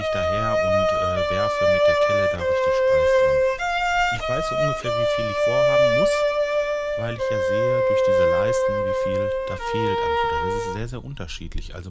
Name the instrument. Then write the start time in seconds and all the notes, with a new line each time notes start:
violin
0.00 D#5
1.16 D5
2.39 C5
3.58 F5
4.19 D#5
4.83 D5
7.18 C5
9.58 A#4